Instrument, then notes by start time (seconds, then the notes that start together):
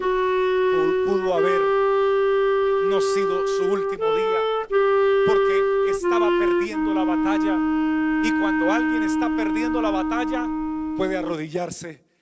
clarinet
0.00 F#4
1.33 G4
3.98 A4
4.69 G4
6.00 F4
6.69 D#4